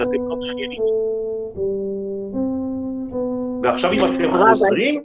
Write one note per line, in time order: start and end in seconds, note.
0.00 0.76 B3
0.76 1.54 A3
1.55 2.32 G3
2.32 3.10 C4
3.11 3.89 B3
3.91 4.69 C4